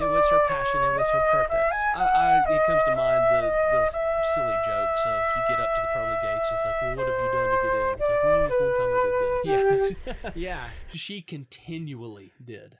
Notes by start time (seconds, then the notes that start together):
0.00 D5
0.48 C#5
0.98 D#5
1.49 E5
1.71 G#5
1.97 F#5
2.45 D#5
2.95 E5
3.41 D#5
3.92 E5
6.97 C5
7.99 D5
8.49 B4
9.44 G4